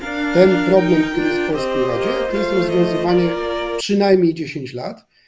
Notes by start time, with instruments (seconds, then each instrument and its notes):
0.00 viola D4, cello D4, violin A#4 F5
0.74 cello D#4, viola D#4, violin G5
1.13 cello D4, viola F4
1.51 cello C4, viola G4, violin C5 D#5
1.90 cello A#3
2.29 cello A3, viola F4, violin F5
2.68 violin D#5
3.08 cello A#3, violin A#4 D5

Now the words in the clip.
ten problem, który jest w Polskim Ładzie, to jest rozwiązywanie przynajmniej 10 lat,